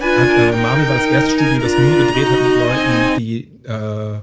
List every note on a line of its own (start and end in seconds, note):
0.00 0.54 D4
0.00 0.53 F4
0.00 0.27 B4
0.00 0.51 G#5
0.27 2.12 A#4
0.51 1.60 D#4
0.51 1.61 D#4
0.51 1.32 G5
1.36 1.59 G#5
1.59 2.13 D4
1.59 2.13 F4
1.59 2.66 A#5
2.12 2.66 D#4
2.12 2.67 F#4
2.12 3.18 D#5
2.66 3.18 C4
2.66 3.18 D#4
2.66 3.18 G#5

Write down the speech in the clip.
hat äh, Marvel war das erste Studio, das nur gedreht hat mit Leuten, die äh,